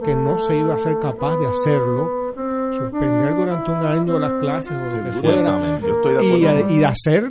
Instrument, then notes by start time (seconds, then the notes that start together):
bassoon
0.00 A3
1.16 B3
2.35 C4
2.92 D4
3.48 E4
4.06 C4
4.65 F4
5.23 D4
5.81 A#3
6.39 G3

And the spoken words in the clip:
que no se iba a ser capaz de hacerlo suspender durante un año las clases o lo que fuera y, de hacer